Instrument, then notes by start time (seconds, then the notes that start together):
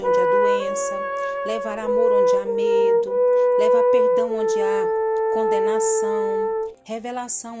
horn
0.01 B4
0.59 C#5
1.83 B4
2.45 A#4
3.06 B4
4.27 A4